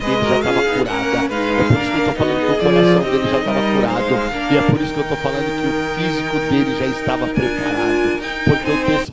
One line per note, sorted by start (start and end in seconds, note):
0.00 0.44 G#3
0.00 0.23 G#4
0.00 0.22 B4
0.00 0.41 D#5
0.22 0.44 F#4
0.22 0.43 A#4
0.41 0.65 C#4
0.41 0.65 F4
0.41 0.86 G#4
0.41 0.85 F5
0.65 0.87 B3
0.65 0.87 D#4
0.85 1.30 A#3
0.85 1.31 C#4
0.85 1.28 A#4
0.85 1.28 F#5
1.28 1.73 G#3
1.28 1.73 D#4
1.28 1.71 B4
1.28 2.17 F5
1.73 2.16 A#3
1.73 2.13 D4
1.73 2.17 A#4
2.13 2.59 B3
2.13 2.56 D#4
2.13 2.39 F#4
2.13 2.59 D#5
2.40 3.04 G#4
2.59 3.03 F3
2.59 3.01 F4
2.59 3.00 D5
3.00 3.45 C4
3.00 4.31 D#4
3.00 3.24 G4
3.00 3.86 D#5
3.24 3.44 G#4
3.44 3.88 G3
3.44 3.87 A#4
3.87 4.32 G#3
3.87 4.30 C5
3.87 4.75 F5
4.31 4.75 A#3
4.31 4.75 D4
4.31 8.62 A#4
4.75 6.91 D#3
4.75 7.34 D#4
4.75 7.34 G5
6.92 7.35 D#4
7.34 8.19 D4
7.34 7.55 F4
7.34 8.20 G#5
7.55 7.75 D#4
7.75 8.18 F4
8.19 8.62 D#4
8.19 9.05 D#4
8.19 8.65 G5
8.62 9.05 C4
8.62 9.05 C5
8.62 8.84 G#5
8.84 9.05 G5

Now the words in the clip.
dele já estava curada, é por isso que eu estou falando que o coração dele já estava curado, e é por isso que eu estou falando que o físico dele já estava preparado, porque o texto